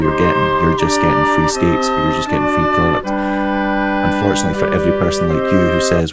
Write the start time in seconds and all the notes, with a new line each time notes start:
0.00 D#4 G4 C5 C6
0.78 D4 D5 A#5
1.51 C4 D#5 A5
2.25 D4 F#4 D5
3.03 G3 D4 B4 G5
4.53 G4 D5
5.28 C4 C5 D#5